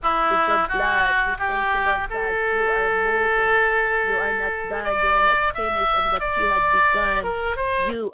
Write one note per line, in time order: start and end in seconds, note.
0.02 0.68 E4
0.68 1.37 F#4
1.38 2.07 G4
2.10 4.84 A4
4.84 5.53 D5
5.54 6.20 E5
6.20 7.23 D5
7.23 7.56 A#4
7.56 7.91 C5